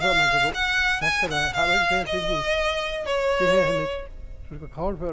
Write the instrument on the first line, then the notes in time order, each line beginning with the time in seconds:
violin
0.00 F5
0.54 F#5
1.01 G#5
1.30 F#5
1.53 F5
2.06 D#5
3.05 C#5